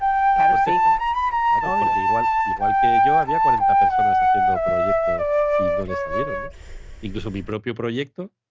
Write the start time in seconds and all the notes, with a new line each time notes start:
0.00 G5
0.65 A5
0.98 A#5
1.14 B5
1.31 A#5
1.60 A5
2.59 G5
3.26 A5
3.59 G5
3.90 F#5
4.55 E5
5.18 D5
5.87 C#5